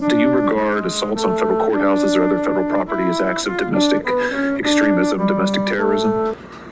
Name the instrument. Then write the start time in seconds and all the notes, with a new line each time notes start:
bassoon
0.00 D4
0.55 G#3
1.14 A3
1.70 D4
2.86 E4
3.46 F4
3.72 D4
4.04 B3
4.30 C#4
4.63 D4
5.17 G3
5.77 A3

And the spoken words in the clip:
Do you regard assaults on federal courthouses or other federal property as acts of domestic extremism, domestic terrorism?